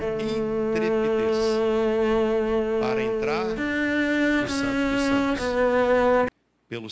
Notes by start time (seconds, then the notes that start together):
0.00 A3
3.57 D4
4.47 C#4
5.38 B3